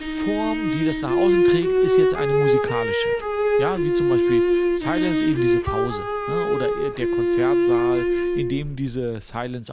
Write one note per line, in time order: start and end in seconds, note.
0.00 1.07 D#4
1.08 1.61 F4
1.61 2.14 F#4
2.14 2.68 G#4
2.68 3.20 A#4
3.20 3.74 G#4
3.76 4.80 F4
4.80 5.34 D#4
5.35 5.62 F4
5.65 5.89 G4
5.89 6.96 G#4
6.99 8.60 F4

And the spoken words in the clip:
Form, die das nach außen trägt, ist jetzt eine musikalische. Ja, wie zum Beispiel Silence, eben diese Pause. Ne? Oder der Konzertsaal, in dem diese Silence